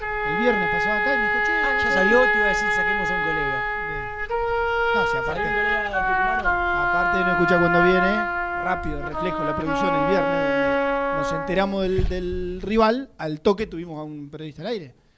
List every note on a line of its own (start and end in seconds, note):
0.00 4.29 G#4
4.29 5.35 A#4
5.35 5.88 G#4
5.92 6.43 F#4
6.43 9.11 F4
9.11 9.64 D#4
9.64 11.78 C#4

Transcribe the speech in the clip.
el viernes pasado acá, y me dijo, che. Ah, ¿vos ya salió, te iba a decir, saquemos a un colega. que-?" Bien. No, si ¿Salió aparte, un colega tucumano? aparte de no escuchar cuando viene, rápido, reflejo la producción el viernes, donde nos enteramos del, del rival, al toque tuvimos a un periodista al aire,